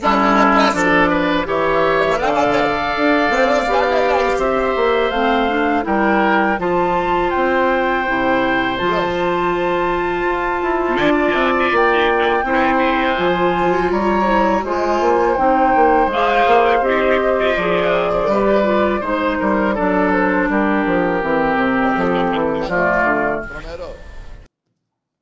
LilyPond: <<
  \new Staff \with { instrumentName = "flute" } { \time 4/4 \tempo 4 = 82 a'4 d''4 e''4 f''4~ | f''2 e''4 f''4 | g''4 a''4 g''2 | a''1 |
g''2 gis''4 ais''4 | gis''4 g''4 f''4 dis''4 | d''2 c''4 d''8 c''8 | ais'2 a'4 d''4 | }
  \new Staff \with { instrumentName = "oboe" } { \time 4/4 e'4 a'8 b'8 cis''4 d''4~ | d''2 c''2 | ais'4 c''2.~ | c''2. d''4~ |
d''4 c''2 cis''4 | c''1~ | c''4 b'4 c''8 ais'8 a'4 | g'2. f'4 | }
  \new Staff \with { instrumentName = "clarinet" } { \time 4/4 cis'4 d'4 g'4 a'4~ | a'4 g'2 c'8 d'8 | e'4 f'2 e'4 | f'1~ |
f'4 e'4 f'4. e'8 | f'4 dis'4 gis'4 g'4 | gis'4 g'8 f'8 dis'4 d'4~ | d'4 c'2 a4 | }
  \new Staff \with { instrumentName = "bassoon" } { \time 4/4 g4 f4 e4 d4 | d'8 c'8 b4 c'8 ais8 a4 | g4 f4 c'4 c4 | f2 f'8 e'8 d'8 c'8 |
ais4 c'4 f4 g4 | gis8 ais8 c'8 ais8 gis8 ais8 c'4 | f4 g4 gis8 g8 fis4 | g8 f8 e8 c8 f8 e8 f8 d8 | }
>>